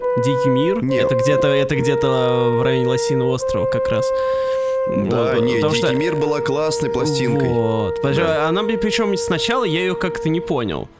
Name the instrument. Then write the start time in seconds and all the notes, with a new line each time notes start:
horn
0.00 B4
0.88 C5
1.71 A#4
3.39 C5
5.07 A#4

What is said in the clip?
Дикий мир. Нет. Это где-то это где-то в районе Лосиного острова как раз. Да, вот, не, Дикий что... мир была классной пластинкой. Вот. Да. Она мне причем сначала я ее как-то не понял.